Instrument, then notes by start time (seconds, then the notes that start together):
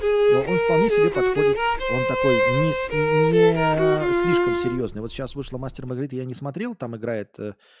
violin
0.00 G#4
0.47 A#4
0.89 G#4
1.14 F#4
1.35 G#4
1.55 A#4
1.79 C5
2.90 A#4
3.32 A4
3.55 A#4
3.78 F#4
4.00 F4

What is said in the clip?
он вполне себе подходит. Он такой не, не слишком серьезный. Вот сейчас вышла «Мастер Маргарита», я не смотрел, там играет э,